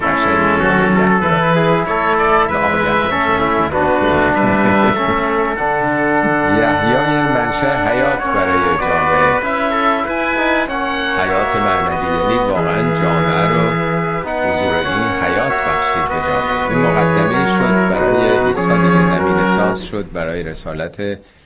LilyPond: <<
  \new Staff \with { instrumentName = "oboe" } { \time 4/4 \tempo 4 = 97 a'2 b'4 cis''8 d''8 | e''2 b'4 e''4~ | e''4 fis''2.~ | fis''2~ fis''16 d''4 e''8.~ |
e''16 gis''4 fis''4 e''4 dis''8.~ | dis''16 e''2~ e''8. fis''4~ | fis''4 e''4 dis''4 cis''4~ | cis''4 b'4 cis''4 ais'4 | }
  \new Staff \with { instrumentName = "trumpet" } { \time 4/4 e'4 fis'8 a'4 gis'8 a'4 | b'4 a'8 e'8 fis'4 b'4 | a'1~ | a'8. b'8 cis''4 b'4. a'16~ |
a'16 b'4 cis''2 b'8.~ | b'1 | cis''2 b'2 | ais'4 fis'4 gis'4 fis'4 | }
  \new Staff \with { instrumentName = "trombone" } { \time 4/4 cis'2 e'2~ | e'4 cis'4 d'2 | cis'4 d'2.~ | d'4~ d'16 cis'4 fis'4 e'8.~ |
e'8. dis'8 cis'4 fis'4.~ fis'16~ | fis'16 gis'2~ gis'8. dis'4 | cis'4 fis'2 gis'4 | fis'8 e'8 dis'4 cis'2 | }
  \new Staff \with { instrumentName = "cello" } { \time 4/4 a8 gis8 fis4 e4 a4 | gis4 a4 b8 a8 g4 | a4 d2.~ | d16 d'4 ais4 b4 cis'8.~ |
cis'16 e'4 ais2 b8.~ | b16 e2~ e8. b4 | ais2 b4 e4 | fis4 b,4 f4 fis4 | }
>>